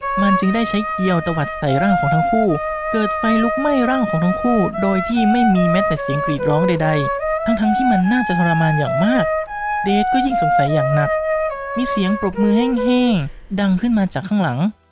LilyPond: \new Staff \with { instrumentName = "flute" } { \time 4/4 \tempo 4 = 146 cis''4 dis''2. | f''2 dis''2~ | dis''2.~ dis''8 e''8~ | e''8 fis''4 dis''4 cis''4 b'8~ |
b'8 cis''4 dis''8 e''8 fis''4 gis''8~ | gis''4. e''8 dis''4 gis''4 | fis''4 f''4 dis''2 | cis''2 ais'4 b'4 | }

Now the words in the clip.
มันจึงได้ใช้เกียวตวัดใส่ร่างของทั้งคู่เกิดไฟลุกไหม้ร่างของทั้งคู่ โดยที่ไม่มีแม้แต่เสียงกรีดร้องใดๆ ทั้งๆที่มันน่าจะทรมานอย่างมากเดทก็ยิ่งสงสัยอย่างหนักมีเสียงปรบมือแห้งๆ ดังขึ้นมาจากข้างหลัง